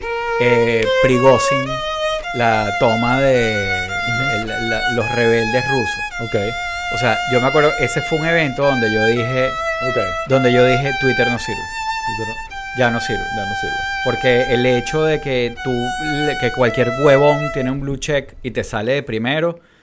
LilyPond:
\new Staff \with { instrumentName = "violin" } { \time 4/4 \tempo 4 = 108 ais'4. c''8 cis''4 dis''4 | f''2 fis''4 f''4 | fis''4 gis''2 f''4~ | f''2.~ f''8 g''8~ |
g''8 e''2 f''4 g''8~ | g''8 a''2 g''4.~ | g''1 | fis''2 e''2 | }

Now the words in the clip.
Eh, Prigozhin, la toma de los rebeldes rusos. Ok. O sea, yo me acuerdo, ese fue un evento donde yo dije, okay. donde yo dije, Twitter no sirve. Twitter no. Ya no sirve. Ya no sirve. Porque el hecho de que tú, que cualquier huevón tiene un blue check y te sale de primero,